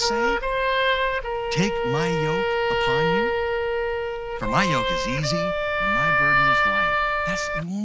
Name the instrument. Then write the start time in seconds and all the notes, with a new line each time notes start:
oboe
0.00 A#4
0.41 C5
1.23 A#4
4.41 C5
5.21 D5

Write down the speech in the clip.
say? Take my yoke upon you, for my yoke is easy and my burden is light. That's when